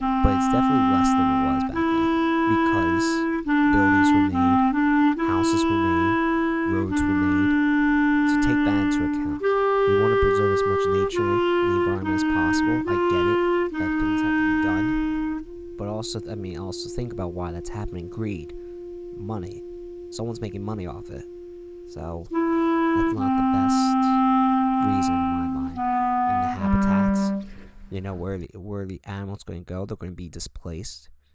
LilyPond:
\new Staff \with { instrumentName = "clarinet" } { \time 4/4 \tempo 4 = 70 c'2 e'2 | d'4 c'8 d'8 e'2 | d'2. g'4~ | g'4 f'4 dis'4 f'4 |
dis'2 f'2~ | f'1~ | f'2 e'4 c'4~ | c'2 b4 g4 | }